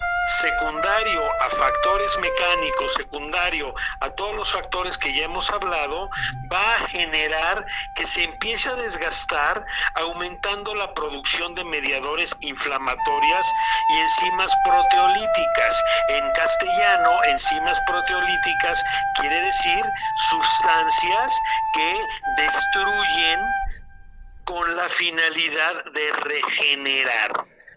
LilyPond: \new Staff \with { instrumentName = "flute" } { \time 4/4 \tempo 4 = 81 f''4 e''4 d''4 c''4 | g''1~ | g''1~ | g''1~ |
g''4. a''2 g''8~ | g''8 e''2 f''4 g''8~ | g''2. a''4~ | a''2 g''2 | }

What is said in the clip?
secundario a factores mecánicos, secundario a todos los factores que ya hemos hablado, va a generar que se empiece a desgastar, aumentando la producción de mediadores inflamatorias y enzimas proteolíticas. En castellano, enzimas proteolíticas quiere decir sustancias que destruyen con la finalidad de regenerar.